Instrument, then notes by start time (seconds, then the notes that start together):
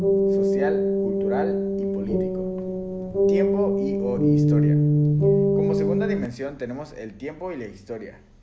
tuba
0.00 G3
2.11 F#3
3.14 G3
4.17 D3
5.20 G3